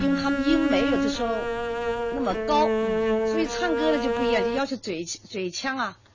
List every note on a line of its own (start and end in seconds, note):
0.00 1.14 C#4
1.14 2.30 A#3
2.32 3.45 A3
3.45 4.59 A#3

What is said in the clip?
因为他们音没有就说那么高，嗯，所以唱歌呢就不一样，就要求嘴嘴腔啊、